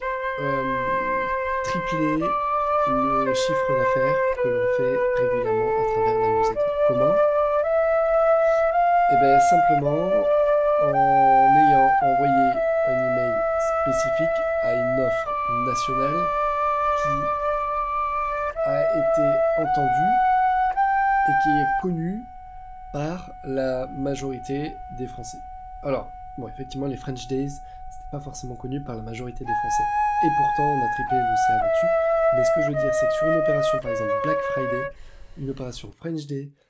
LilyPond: \new Staff \with { instrumentName = "flute" } { \time 4/4 \tempo 4 = 55 c''2 d''4 c''4 | b'4 a'4 d''4 e''4 | f''4 d''4 g''4 f''8 e''8~ | e''2 d''2~ |
d''4 e''4 fis''4 g''4 | fis''1~ | fis''2. gis''4~ | gis''8 fis''8 e''4 dis''4 cis''4 | }